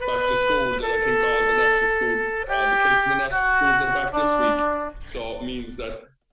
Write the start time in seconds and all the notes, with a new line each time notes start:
0.00 B4
0.81 A4
2.47 G4
3.30 F#4
4.11 D4